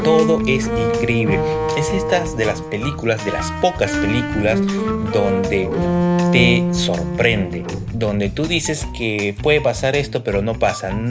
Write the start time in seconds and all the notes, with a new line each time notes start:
0.00 A3
0.65 A#3
1.27 D#3
3.18 D#4
3.83 D4
4.47 G3
4.78 A3
5.09 A#3
5.74 F3